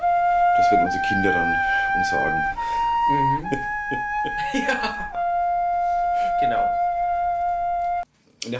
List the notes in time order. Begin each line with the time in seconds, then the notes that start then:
0.00 F5
0.85 G5
2.55 A#5
3.43 G#5
5.10 F5